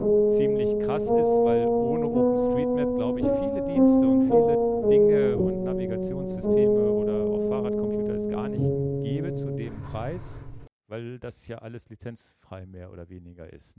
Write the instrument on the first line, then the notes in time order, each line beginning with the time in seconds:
tuba
0.00 G#3
1.06 A#3
2.13 B3
3.22 C#4
3.75 C4
4.30 A#3
4.81 G#3
5.37 F#3
6.43 G#3
8.57 C#3